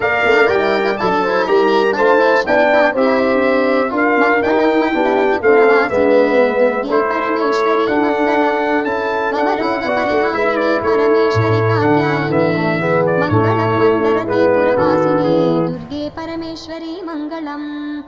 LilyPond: <<
  \new Staff \with { instrumentName = "trumpet" } { \time 4/4 \tempo 4 = 122 f''4 g''4 a''4 ais''4 | a''4 g''4 e''2 | f''4 g''2 f''4 | e''2 c''4 cis''4 |
fis''2 a''4 fis''4~ | fis''4 e''8 d''8 cis''2 | fis''4 e''4. d''8 cis''4~ | cis''4 b'4 a'4 gis'4 | }
  \new Staff \with { instrumentName = "horn" } { \time 4/4 d''2~ d''8 c''8 ais'4 | c''4 d''4 c''2 | ais'2 g'4 a'4 | b'2 a'2~ |
a'1 | d''4 b'4 a'2~ | a'2 gis'4 e'4~ | e'2 fis'4 e'4 | }
  \new Staff \with { instrumentName = "trombone" } { \time 4/4 ais'2 a'4 g'4 | f'8 e'8 d'4 g'2 | f'4 dis'4 d'4 c'4 | b2 e'2 |
d'2 e'4 d'8 e'8 | fis'4 e'2. | d'8 cis'8 b8 a8 b4 a4~ | a4 b2. | }
  \new Staff \with { instrumentName = "tuba" } { \time 4/4 ais8 a8 g4 fis4 g4 | a4 b4 c'2 | d'4 dis'4 b4 a4 | gis2 a2 |
d'2 cis'4 d'8 cis'8 | b8 a8 gis4 a4 a,4 | d4 e2 a,4 | a4 gis4 dis4 e4 | }
>>